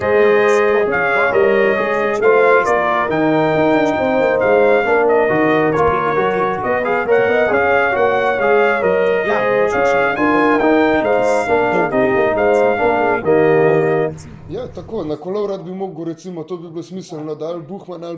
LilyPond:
<<
  \new Staff \with { instrumentName = "trumpet" } { \time 4/4 \tempo 4 = 136 dis''2 f''4 dis''4~ | dis''4 f''4 d''4 g''4~ | g''2 f''4. dis''8~ | dis''4 cis''2 dis''8 f''8 |
fis''4 f''4 fis''4 f''4 | dis''2 f''4 gis''4 | g''4 f''2 dis''4 | f''2 dis''2 | }
  \new Staff \with { instrumentName = "horn" } { \time 4/4 c''2 cis''2~ | cis''4 c''4 ais'2~ | ais'4 c''2 ais'4~ | ais'2. b'4 |
cis''8 dis''8 cis''2.~ | cis''4 c''4 cis''4 ais'4~ | ais'4 c''4 ais'8 gis'8 g'4 | c''4 ais'8 gis'8 g'2 | }
  \new Staff \with { instrumentName = "trombone" } { \time 4/4 gis'2. ais'4 | gis'4 f'2 dis'4~ | dis'2. d'4 | fis'4 f'4 fis'4. gis'8 |
ais'4 gis'4 fis'4 gis'4 | ais'4 gis'2 f'4 | dis'2 d'4 dis'4~ | dis'4 d'4 ais2 | }
  \new Staff \with { instrumentName = "tuba" } { \time 4/4 gis2 cis'4 g4 | gis4 a4 ais4 dis4 | dis'8 d'8 c'8 ais8 gis4 ais4 | dis4 ais4 fis4 b4 |
ais8 b8 cis'4 ais4 gis4 | fis4 gis4 cis'4 d'4 | dis'4 gis4 ais4 c'8 ais8 | gis4 ais4 dis2 | }
>>